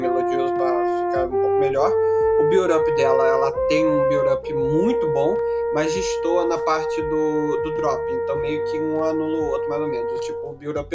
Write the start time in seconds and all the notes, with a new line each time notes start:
0.00 F4
1.30 G4
1.76 A4
2.65 A#4
3.53 C5
4.43 A#4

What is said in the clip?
melodioso para ficar um pouco melhor. O build-up dela, ela tem um build-up muito bom, mas destoa na parte do, do drop. Então meio que um anula o outro, mais ou menos. Tipo, o build-up